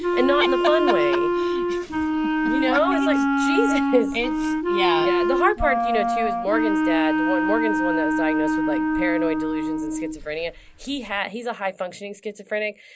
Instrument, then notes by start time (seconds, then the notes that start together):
clarinet
0.00 F4
1.89 D#4
2.78 C#4
4.18 D#4
4.62 F4
5.55 A#3
6.47 D#4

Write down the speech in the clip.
and not in the fun way. You know, it's like, Jesus. it's yeah yeah. The hard part, you know, too, is Morgan's dad, the one, Morgan's the one that was diagnosed with like paranoid delusions and schizophrenia. He had, he's a high functioning schizophrenic